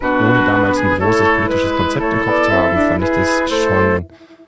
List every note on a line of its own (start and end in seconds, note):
0.00 0.51 B2
0.00 1.01 D4
0.00 0.75 F#4
0.00 0.98 B4
0.51 0.99 B3
0.75 0.99 G#4
0.99 1.49 A3
0.99 3.99 E4
0.99 1.49 A4
0.99 1.47 C#5
1.47 1.99 G#3
1.47 1.97 B4
1.47 1.99 B4
1.99 2.24 A3
1.99 2.99 A4
1.99 2.25 C#5
2.25 2.49 B3
2.25 2.49 D5
2.49 2.74 C4
2.49 2.99 E5
2.74 2.99 D4
3.00 3.49 E4
3.00 3.49 G#4
3.00 3.49 B4
3.49 3.99 A3
3.49 3.99 A4
3.49 3.99 C5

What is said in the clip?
ohne damals ein großes politisches Konzept im Kopf zu haben, fand ich das schon